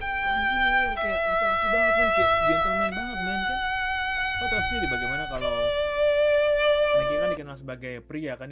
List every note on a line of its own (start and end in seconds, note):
0.00 0.96 G5
0.96 2.91 E5
2.91 5.37 F#5
5.40 7.37 D5